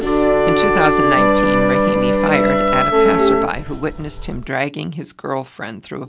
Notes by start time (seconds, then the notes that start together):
0.00 D3 D4 F#4 D5
1.15 G3 B4
2.31 E5
2.90 A3 C#4 A4
3.17 G4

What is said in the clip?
In 2019, Rahimi fired at a passerby who witnessed him dragging his girlfriend through a